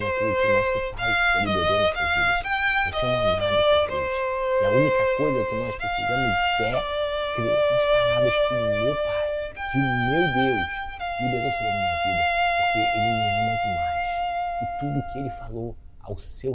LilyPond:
\new Staff \with { instrumentName = "violin" } { \time 4/4 \tempo 4 = 124 c''2 f''4 dis''4 | f''4 g''4 dis''4 d''4 | c''1 | f''2 d''2~ |
d''2.~ d''8. g''16~ | g''2~ g''8. f''4~ f''16~ | f''1~ | f''1 | }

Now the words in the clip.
naquilo que o nosso Pai já liberou nossas vidas. Você é um amado por Deus. E a única coisa que nós precisamos é crer nas palavras que o meu Pai, que o meu Deus liberou sobre a minha vida, porque Ele me ama demais. E tudo o que Ele falou ao seu